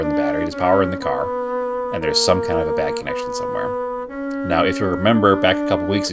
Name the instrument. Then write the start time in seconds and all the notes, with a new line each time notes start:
bassoon
0.01 D4
0.50 C#4
1.00 B3
2.00 A#3
3.06 B3
4.08 C#4
5.11 D4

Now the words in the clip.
in the battery, there's power in the car, and there's some kind of a bad connection somewhere. Now, if you remember back a couple weeks